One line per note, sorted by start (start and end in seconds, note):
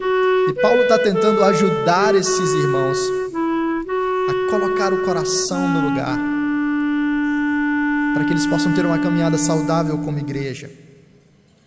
0.00 0.54 F#4
0.55 1.10 B4
1.12 1.95 A4
1.95 2.22 G4
2.22 3.30 F#4
3.30 3.85 E4
3.85 5.48 F#4
5.48 6.03 C#4
6.04 10.44 D4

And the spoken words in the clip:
E Paulo está tentando ajudar esses irmãos a colocar o coração no lugar, para que eles possam ter uma caminhada saudável como igreja.